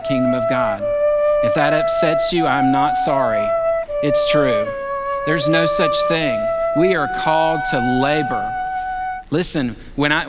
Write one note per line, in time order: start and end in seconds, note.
0.00 0.77 E5
0.78 1.54 D5
1.54 2.31 E5
2.34 3.07 F#5
3.07 3.84 E5
3.87 4.64 D5
4.64 5.40 C#5
5.40 6.17 D5
6.19 6.95 E5
6.95 9.26 F#5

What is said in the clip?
kingdom of God. If that upsets you, I'm not sorry. It's true. There's no such thing. We are called to labor. Listen, when, I,